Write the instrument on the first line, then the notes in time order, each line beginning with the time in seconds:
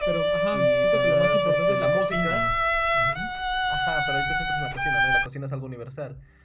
violin
0.00 D5
2.11 E5
3.15 F#5
4.76 G5